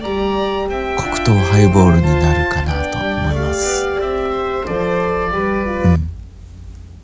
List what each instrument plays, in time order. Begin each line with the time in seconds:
0.00 double bass G3, horn G4, violin D5, oboe A#5
0.68 double bass C4, violin E5, oboe G5
1.02 double bass D4, horn F4
1.34 double bass E4, horn G4, violin C5
1.70 double bass C4, horn E4
1.99 horn F4, double bass F4, oboe A5
2.67 double bass B3, horn D4, violin D5, oboe G5
2.99 double bass G3
3.29 double bass A3
3.35 horn G4, oboe F5
3.64 double bass B3
3.99 double bass C4, oboe E5
4.30 violin C5
4.66 double bass F3, horn A4, oboe D5
5.31 double bass G3, horn G4, violin B4
5.65 horn F4